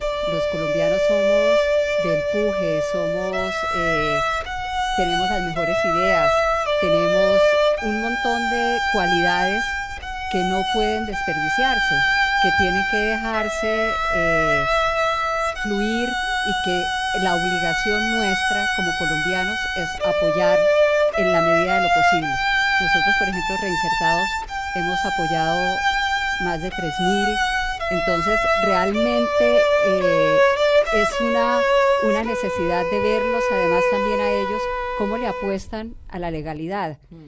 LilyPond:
\new Staff \with { instrumentName = "violin" } { \time 4/4 \tempo 4 = 54 d''2. e''4 | fis''4 e''4 d''4 g''4~ | g''4 fis''4 g''2 | e''2 fis''2~ |
fis''2 d''4 e''8 f''8 | g''4 a''4 g''2 | fis''4 e''4 d''4 cis''8 d''16 e''16 | cis''4 b'2. | }